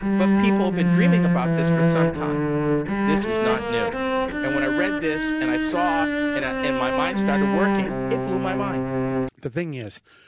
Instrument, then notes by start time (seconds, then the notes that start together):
cello
0.01 G3
0.71 F3
1.42 E3
2.14 D3
2.88 G3
3.22 A3
3.57 A#3
3.93 C4
4.31 D4
5.02 D#4
5.72 D4
6.42 C4
7.13 G3
7.88 C3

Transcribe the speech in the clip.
But people have been dreaming about this for some time. This is not new. And when I read this and I saw and, I, and my mind started working, it blew my mind. The thing is,